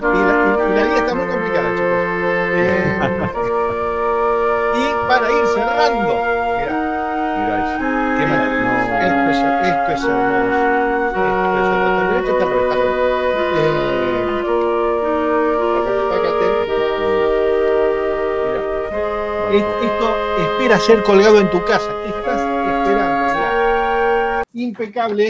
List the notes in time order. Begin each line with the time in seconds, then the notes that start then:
0.00 A#3 D4 F4 D5
0.56 D#4 G4
1.09 F3 F4 A4 C5
3.33 A#3 A#4 D5
5.54 F5
6.64 D#4 F#5
7.77 C4 G#4 G#5
8.87 C#4 F5
9.98 A#3 F#4 F#5
11.11 F#3 F#4 A#4
12.22 B3 B4 D#5
13.33 G#3 F4
14.42 A#3 A#4 D5
15.01 D#4
15.57 F4
15.84 G4
16.10 G#4
16.66 D#3 G4 D#5
18.90 G#3 G#4 C5
22.22 C#4 C#5 F5
23.33 A#3 A#4 G5